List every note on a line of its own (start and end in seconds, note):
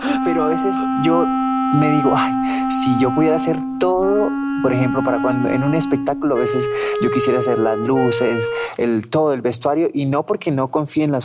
0.00 3.95 C4
3.95 6.31 C#4
6.31 7.89 G#4
7.91 8.69 A#4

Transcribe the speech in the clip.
Pero a veces yo me digo, ay, si yo pudiera hacer todo por ejemplo, para cuando en un espectáculo a veces yo quisiera hacer las luces, el todo el vestuario y no porque no confíe en las